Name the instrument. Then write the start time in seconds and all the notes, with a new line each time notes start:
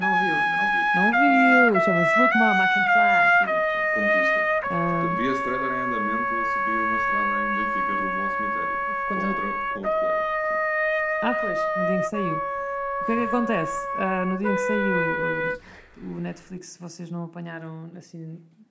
trumpet
0.00 G#5
1.12 F5
1.73 E5
2.31 F#5
2.87 F5
3.46 D#5
4.62 C#5
9.83 D#5
12.13 C#5
14.43 B4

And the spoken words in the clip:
Não viu? Não, ainda não vi. Não viu. Chama-se Look Mom, I Can Fly. Sim, então, conquista. Ah. Vi esse trailer em andamento a subir uma estrada em Benfica rumo ao cemitério. Com, outro, com outro colega. Sim. Ah, pois, no dia em que saiu. O que é que acontece? Ah, no dia em que saiu ah, o Netflix, se vocês não apanharam assim